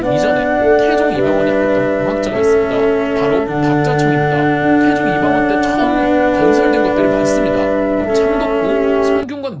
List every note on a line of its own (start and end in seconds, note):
0.00 0.58 B3
0.00 2.32 D4
0.00 1.16 D5
0.00 1.17 F#5
0.62 1.13 A3
1.13 2.29 G3
1.13 2.31 B4
1.19 3.47 E5
2.31 3.47 A3
2.31 3.46 C#4
2.31 5.77 A4
3.46 4.61 D3
3.46 8.08 D4
3.46 6.94 F#5
4.61 5.19 D4
5.19 5.77 C#4
5.78 6.37 B3
5.78 8.05 B4
6.38 6.94 A3
6.94 8.09 G3
6.94 9.23 E5
8.05 9.23 A3
8.05 9.23 C#4
8.05 8.62 A4
8.66 9.23 G4